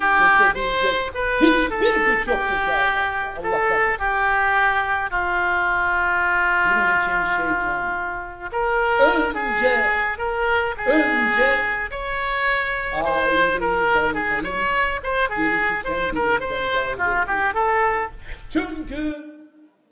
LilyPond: \new Staff \with { instrumentName = "oboe" } { \time 4/4 \tempo 4 = 106 g'4 c''4 b'4 a'4 | g'2 a'4 g'4~ | g'4 f'2.~ | f'2. ais'4~ |
ais'8 gis'4. ais'4 gis'4~ | gis'4 cis''2 c''4 | ais'4 gis'8 cis''4 c''8 gis'4 | c''8 ais'8 c''4 f'8 g'8 a'4 | }